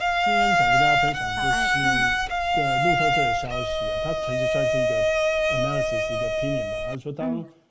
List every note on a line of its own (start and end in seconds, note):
0.00 1.13 F5
1.13 2.29 F#5
2.29 3.45 F5
3.50 6.95 D#5